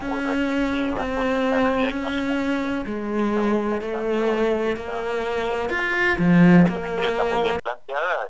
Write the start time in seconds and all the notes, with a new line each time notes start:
0.00 C#4
0.98 C4
1.89 C#4
2.86 G#3
3.81 A3
4.76 A#3
5.69 F4
6.18 F3
6.68 A#3